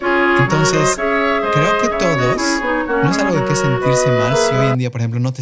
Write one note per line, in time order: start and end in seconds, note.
0.00 0.46 C#4
0.00 0.46 F4
0.00 0.49 G#4
0.00 0.71 C#5
0.46 0.94 F#3
0.46 0.94 F#4
0.46 0.72 A#4
0.71 0.96 C5
0.71 0.95 D#5
0.96 1.43 C#4
0.96 2.15 G#4
0.96 1.41 C#5
0.96 1.44 E5
1.41 1.89 G#3
1.41 1.89 C5
1.41 1.91 D#5
1.89 2.37 C#3
1.89 2.36 C#5
1.89 2.15 E5
2.15 2.36 F#4
2.15 2.36 D#5
2.36 2.60 C#4
2.36 2.59 E4
2.36 2.84 G#4
2.36 3.79 C#5
2.60 2.84 B3
2.60 2.87 D#4
2.86 3.09 A#3
2.86 3.32 C#4
2.86 3.10 F#4
3.09 3.32 G#3
3.09 3.32 G#4
3.32 3.80 F#3
3.32 4.28 F#4
3.32 3.80 A#4
3.80 4.28 B3
3.80 4.75 B4
3.80 4.29 D#5
4.29 4.52 A#3
4.29 4.75 G#4
4.29 4.75 E5
4.52 4.75 G#3